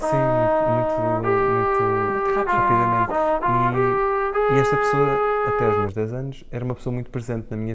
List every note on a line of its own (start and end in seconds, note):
0.01 1.23 D#4
1.23 2.46 G4
2.47 3.08 F4
3.10 3.41 D#4
3.41 3.72 F4
3.73 4.33 G4
4.33 5.88 G#4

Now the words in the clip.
Sim, muito, muito, muito, Muito rapidamente. E, e esta pessoa, até aos meus 10 anos, era uma pessoa muito presente na minha